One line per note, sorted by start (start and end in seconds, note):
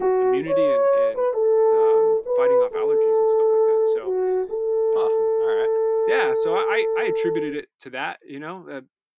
0.00 0.44 F#4
0.46 1.13 C#5
1.14 1.33 B4
1.33 2.23 A4
2.25 2.70 B4
2.71 4.03 A4
4.03 4.47 F#4
4.49 7.62 A4